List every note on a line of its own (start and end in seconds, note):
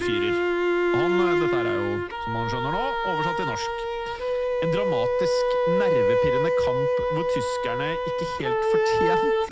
0.00 2.09 F4
2.10 4.19 A#4
4.19 8.40 B4
8.42 9.47 A4